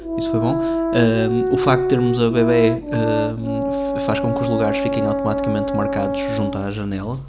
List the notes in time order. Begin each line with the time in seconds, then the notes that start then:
0.00 E4
1.11 F#4
2.25 E4
2.81 D4
3.35 C#4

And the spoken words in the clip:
isso foi bom. Um, o facto de termos a bebê um, faz com que os lugares fiquem automaticamente marcados junto à janela.